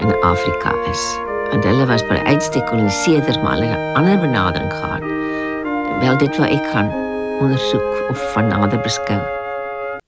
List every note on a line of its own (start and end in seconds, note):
0.00 0.65 A3
0.00 1.88 F4
0.00 0.63 C5
0.00 0.63 F5
0.63 1.26 A#3
0.63 6.89 A#4
0.63 1.26 C#5
1.26 1.87 G#3
1.26 1.86 D5
1.86 2.18 G3
1.86 2.82 D#4
1.86 2.49 D#5
2.18 2.50 D#3
2.51 3.13 A#3
2.51 3.14 F5
2.82 3.12 D4
3.12 5.00 D#3
3.12 5.00 D#4
3.12 5.01 G5
5.00 5.62 D#4
5.00 5.64 G4
5.00 5.63 D#5
5.62 6.25 D4
5.62 6.26 F4
5.62 6.25 F5
6.25 6.87 D#4
6.25 7.51 D#4
6.25 6.88 G5
6.89 7.48 C4
6.89 7.51 G#4
6.89 8.14 G#5
7.48 8.11 G#3
7.48 10.00 G#4
7.48 8.12 C5
8.12 9.99 C#4
8.12 10.00 C#5
8.12 10.00 F5